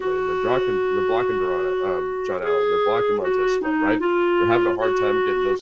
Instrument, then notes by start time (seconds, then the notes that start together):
clarinet
0.00 F#4
2.42 G#4
3.21 F#4
3.61 D#4
3.99 F4
4.78 F#4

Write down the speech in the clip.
Payne, they're blocking they're blocking Daron, um, John Allen, they're blocking Montez Sweat, right? They're having a hard time getting those